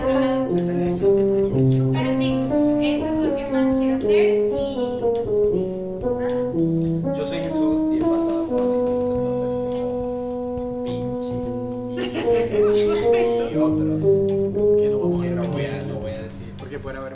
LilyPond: \new Staff \with { instrumentName = "tuba" } { \time 4/4 \tempo 4 = 120 c'4 f4 g4 c4 | c'4 d'4 dis'8 cis'8 c'4 | gis4 cis'8 b8 ais8 gis8 fis4 | b4 e4 cis'4 dis'4 |
e'4 b2.~ | b1~ | b8 ais8 gis4 ais4 dis4 | g4 gis4 f4 cis4 | }